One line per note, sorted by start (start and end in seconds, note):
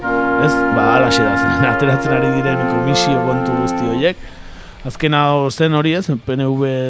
0.00 1.62 A#2
0.00 2.43 C#4
0.00 4.06 F4
0.00 2.43 A#4
1.62 2.02 C#3
2.02 2.43 D#3
2.43 4.07 F3
2.43 2.84 C4
2.43 4.05 A4
2.85 3.25 A#3
3.25 4.06 C4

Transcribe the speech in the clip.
Ez, ba, alaxe da zen, ateratzen ari diren komisio kontu guzti horiek. Azken hau zen hori ez, PNV